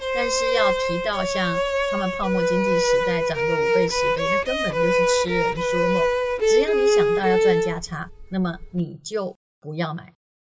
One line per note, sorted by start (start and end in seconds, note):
0.00 1.11 C5
1.12 2.22 C#5
2.22 3.33 B4
3.33 3.89 A#4
3.90 4.17 B4
4.17 4.45 C#5
4.45 4.71 D#5
4.71 5.27 B4
5.27 5.55 A#4
5.56 6.39 B4
6.40 6.66 A4
6.66 7.21 G#4
7.22 7.78 A4